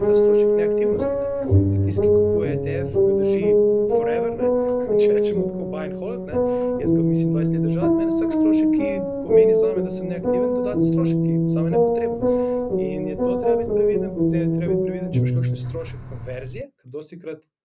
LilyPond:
\new Staff \with { instrumentName = "tuba" } { \time 4/4 \tempo 4 = 123 gis2 cis'4 g,4 | gis4 cis4 g4 gis4 | ais4 b4 gis4 fis4~ | fis4 b4 e2 |
e'4 dis'4 cis'4 a4 | fis4 b4 e2 | ais4 b4 fis4 b8 ais8 | gis8 fis8 e4 fis4 b,4 | }